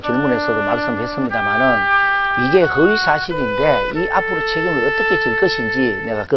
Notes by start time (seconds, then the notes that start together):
0.02 D4
1.29 G4
2.60 F#4
3.29 B4
3.94 A4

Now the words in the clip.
질문에서도 말씀했습니다만은 이게 허위 사실인데 이 앞으로 책임을 어떻게 질 것인지 내가 그